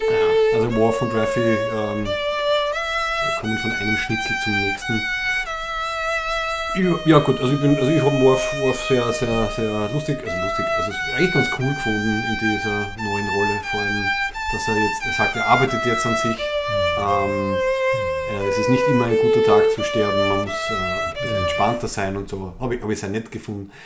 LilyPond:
\new Staff \with { instrumentName = "violin" } { \time 4/4 \tempo 4 = 88 a'4 cis''2 d''4 | e''4 fis''4 g''4 fis''4 | e''2 dis''2~ | dis''2. e''4 |
fis''4 g''2 a''4 | g''4 a''4 g''8 f''8 e''4 | d''4 c''2 b'4 | a'4 d''4 e''4 d''4 | }